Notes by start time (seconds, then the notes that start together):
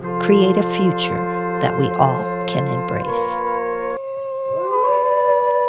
0.00 F3 F4 A4 C5
3.05 A#3 A#4 C#5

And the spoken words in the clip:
create a future that we all can embrace.